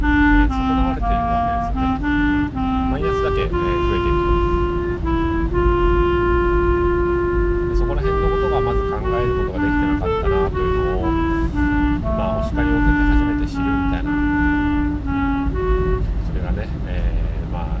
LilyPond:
\new Staff \with { instrumentName = "clarinet" } { \time 4/4 \tempo 4 = 120 d'4 c'4 ais4. c'8 | d'4 c'4 g'4 f'4~ | f'2 e'4 f'4~ | f'1 |
g'2 fis'4 d'4 | a'8 g'8 fis'4 e'4 d'4 | a4 d'2 cis'4 | d'2 cis'4 fis'4 | }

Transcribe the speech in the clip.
えー、損なわれているわけですよね。うん。マイナスだけ、え増えていくと。でそこら辺のことがまず考えることができてなかったなというのをまあお叱りを受けて初めて知るみたいな。それがね、えー、まあ